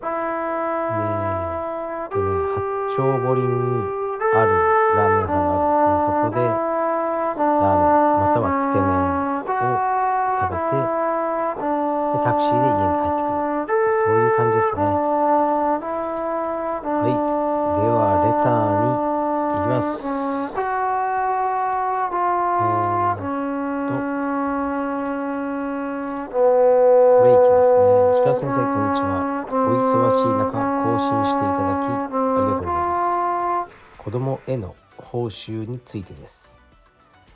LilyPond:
\new Staff \with { instrumentName = "trombone" } { \time 4/4 \tempo 4 = 57 e'2 g'2 | a'4 d'4 e'4 d'4 | cis'4 fis'4 e'4 d'4~ | d'4 a'4 d'4 e'4 |
d'2. cis'8 fis'8~ | fis'4 f'4 cis'2~ | cis'4 b2 cis'4 | c'4 cis'4. c'8 f'4 | }